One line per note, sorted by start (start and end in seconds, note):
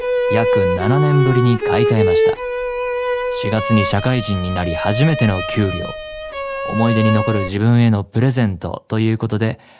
0.00 0.79 B4
0.79 1.58 F#4
1.60 1.96 G#4
1.96 2.35 A4
2.35 3.54 B4
3.54 3.93 C#5
3.97 6.32 D#5
6.32 7.50 C#5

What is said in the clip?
約7年ぶりに買い替えました。4月に社会人になり初めての給料。思い出に残る自分へのプレゼントということで、